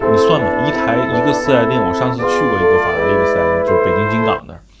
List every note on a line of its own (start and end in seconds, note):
0.00 0.36 A3
0.00 0.38 C4
0.00 1.44 E4
0.00 2.18 A4
0.36 0.73 B3
0.36 0.74 D4
0.73 1.10 C4
0.73 1.10 E4
1.10 1.45 B3
1.10 1.43 D4
1.43 2.18 C4
1.43 2.16 E4
1.43 2.18 A4
2.18 2.55 B3
2.18 2.95 F4
2.18 2.55 G#4
2.18 3.64 D5
2.58 2.94 A3
2.58 2.92 A4
2.92 3.66 G#3
2.92 4.40 E4
2.92 4.02 B4
3.66 4.39 A3
3.66 4.40 C5
4.03 4.40 A4